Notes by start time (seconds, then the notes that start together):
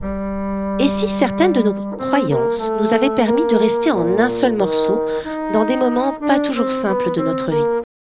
0.01 G3
1.97 C4
2.29 A#3
2.58 A3
3.25 A#3
3.92 A#2
4.57 D#3
5.24 D#4
6.20 D4
6.55 C4
6.86 B3
7.16 C4
7.49 A#3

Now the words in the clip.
Et si certaines de nos croyances nous avaient permis de rester en un seul morceau dans des moments pas toujours simples de notre vie?